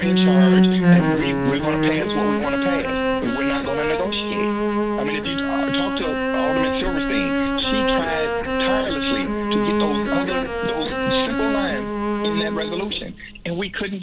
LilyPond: \new Staff \with { instrumentName = "cello" } { \time 4/4 \tempo 4 = 149 fis2 f8 dis8 cis4 | dis4 gis4 cis'4 c'4 | cis'4 ais4 gis2~ | gis4 cis'2 c'4~ |
c'4 cis'2 c'4 | ais4 c'4 cis'4 gis4~ | gis4 cis'8 c'8 ais4 c'4 | cis'4 gis2. | }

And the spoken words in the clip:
in charge, and we we're going to pass what we want to pass. We're not going to negotiate. I mean, if you uh, talk to Alderman Silverstein, she tried tirelessly to get those other those simple lines in that resolution, and we couldn't